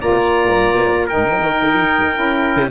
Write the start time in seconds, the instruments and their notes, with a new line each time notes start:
0.00 bassoon A#3, saxophone F4, trumpet D5, oboe A#5
1.06 bassoon D#3, saxophone D#4, trumpet A#4, oboe G5
1.62 bassoon D#4
2.14 bassoon C#4, saxophone E4